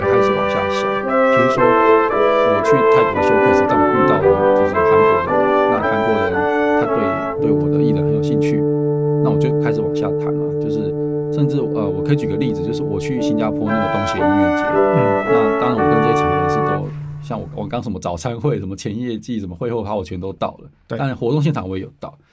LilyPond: <<
  \new Staff \with { instrumentName = "trumpet" } { \time 4/4 \tempo 4 = 114 d''2 e''4 c''4 | d''4 c''4 b'4 a'4 | g'4 c''4 d''4 g''4 | fis''4 e''4 fis''2~ |
fis''1~ | fis''1~ | fis''2 g''4 fis''4 | e''2 d''2 | }
  \new Staff \with { instrumentName = "horn" } { \time 4/4 b'2 c''4 e'4 | b'4 a'4 g'4 fis'4 | d'4 a'4 g'4 a'4~ | a'1~ |
a'1~ | a'1~ | a'1 | b'4 a'2. | }
  \new Staff \with { instrumentName = "trombone" } { \time 4/4 g'2. a'4 | e'2 d'4. c'8 | b4 e'4 d'4 e'4 | d'4 cis'4 d'2~ |
d'1~ | d'1~ | d'2 e'4 d'4~ | d'4 cis'4 fis'2 | }
  \new Staff \with { instrumentName = "tuba" } { \time 4/4 g2 c'4 b8 a8 | gis4 a4 b8 c'8 d'8 d8 | g4 a4 b4 cis'4 | d'4 a4 d2~ |
d1~ | d1~ | d4 d'4 cis'4 d'4 | g4 a4 d2 | }
>>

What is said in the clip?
要开始往下想。比如说，我去泰国的 showcase，但我遇到了就是韩国的人，那韩国人他对对我的艺人很有兴趣，那我就开始往下谈了。就是甚至呃，我可以举个例子，就是我去新加坡那个东协音乐节，嗯，那当然我跟这些产业人士都。像我我刚什么早餐会什么前业绩什么会后趴我全都到了，但活动现场我也有到，